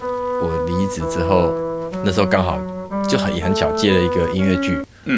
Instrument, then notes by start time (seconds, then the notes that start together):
bassoon
0.00 B3
0.99 E3
1.90 F#3
2.89 G3
3.40 A3
3.87 B3
4.36 C#4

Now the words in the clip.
我离职之后，那时候刚好就很也很巧接了一个音乐剧，嗯。